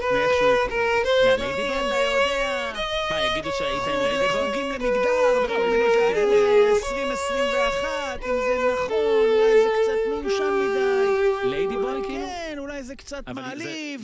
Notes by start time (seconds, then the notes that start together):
0.00 B4
0.69 A#4
1.04 C5
1.37 C#5
2.74 D#5
3.42 C#5
4.80 B4
5.47 A#4
6.15 G#4
6.82 C#5
8.21 B4
8.88 A4
10.22 G4